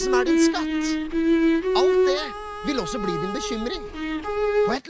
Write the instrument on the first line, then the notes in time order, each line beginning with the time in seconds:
viola
0.00 F#4
0.26 E4
0.53 D#4
1.12 E4
1.62 F#4
2.16 G#4
3.94 D#4
4.23 G#4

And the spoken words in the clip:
som er din skatt Alt det vil også bli din bekymring på et